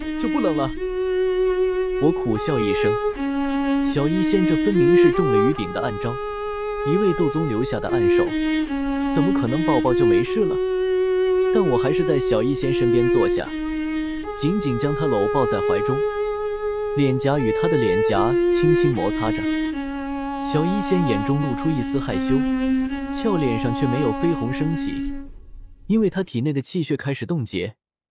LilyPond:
\new Staff \with { instrumentName = "viola" } { \time 4/4 \tempo 4 = 76 dis'4 fis'2 gis'4 | cis'4 dis'4 f'8 g'8 gis'4~ | gis'2 f'8 dis'8 cis'4 | dis'8 f'8 fis'2. |
f'4 dis'4 gis'2~ | gis'2 a'4 f'4 | dis'4 cis'2. | c'4 cis'2. | }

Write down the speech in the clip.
就不冷了。我苦笑一声，小医仙这分明是中了于炳的暗招，一位斗宗留下的暗手，怎么可能抱抱就没事了？但我还是在小医仙身边坐下，紧紧将她搂抱在怀中。脸颊与他的脸颊轻轻摩擦着，小医仙眼中露出一丝害羞，俏脸上却没有绯红升起，因为他体内的气血开始冻结，